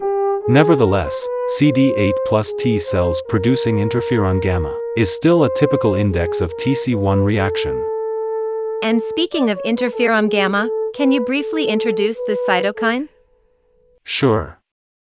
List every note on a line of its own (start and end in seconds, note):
0.00 0.41 G4
0.41 0.80 G#4
0.80 1.00 A#4
1.03 1.21 C5
1.21 1.61 B4
1.62 2.43 C5
2.43 2.84 G#4
2.84 3.25 C5
3.25 5.27 A#4
5.27 6.08 C5
6.08 6.48 G#4
6.48 6.89 A#4
6.90 7.30 B4
7.30 9.31 A4
9.31 9.51 D5
9.53 9.73 C#5
9.75 9.92 B4
9.92 10.12 A4
10.13 10.54 G#4
10.55 10.94 A4
10.94 11.34 B4
11.36 12.15 A4
12.15 12.75 B4
12.75 12.95 A4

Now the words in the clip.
Nevertheless, CD8 plus T cells producing interferon gamma is still a typical index of TC1 reaction. And speaking of interferon gamma, can you briefly introduce this cytokine? Sure.